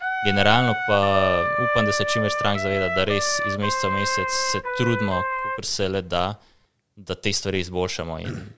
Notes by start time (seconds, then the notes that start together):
0.00 F#5
1.01 D5
2.54 E5
3.08 D5
3.62 C5
4.64 B4
5.11 C5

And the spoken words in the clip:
generalno pa upam, da se čim več strank zaveda, da res iz meseca v mesec se trudimo, kolikor se le da da te stvari izboljšamo.